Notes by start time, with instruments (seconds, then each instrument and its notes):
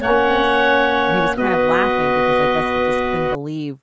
0.00 tuba A#3, saxophone C#4, clarinet C#5, oboe F#5
1.35 tuba B3, saxophone F#4, clarinet B4, oboe D#5